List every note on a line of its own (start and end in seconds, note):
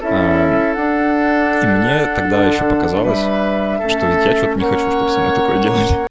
0.00 0.76 C#4
0.00 0.78 E4
0.00 3.03 A4
0.00 0.73 E5
0.73 2.28 D4
0.73 3.81 D4
0.73 3.01 F#5
2.29 3.04 D3
3.03 3.80 G3
3.03 3.78 B4
3.03 4.56 E5
3.78 4.58 A3
3.78 6.07 C#4
3.78 4.54 A4
4.58 6.07 A#3
4.58 6.07 C#5
4.58 6.07 F#5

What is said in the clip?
А, и мне тогда еще показалось, что ведь я что-то не хочу, чтобы со мной такое делали.